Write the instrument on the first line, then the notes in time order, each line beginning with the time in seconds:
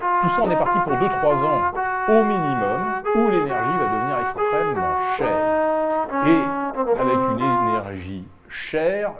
trombone
0.00 F4
0.45 D#4
0.65 F4
0.88 F#4
1.29 F4
1.75 F#4
3.04 G#4
3.48 F#4
4.37 G#4
4.75 F#4
5.21 D#4
6.08 C#4
6.74 C4
6.85 A#3
6.97 C4
7.39 F4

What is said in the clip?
Tout ça, on est parti pour 2-3 ans au minimum, où l'énergie va devenir extrêmement chère. Et avec une énergie cher,